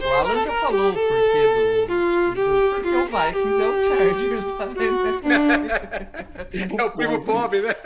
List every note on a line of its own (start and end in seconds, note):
0.00 0.23 C5
0.23 0.34 A#4
0.34 0.46 A4
0.47 0.70 A#4
0.70 0.94 G4
0.94 1.88 A4
1.88 2.35 F4
2.35 2.83 G4
2.83 3.07 F4
3.11 3.32 A#4
3.32 4.74 G4
4.74 5.22 F#4
5.22 5.69 D4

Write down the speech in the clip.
O Alan já falou o porquê do, Do- Porque o Vikings é o Chargers da NFL. É o primo pobre, né?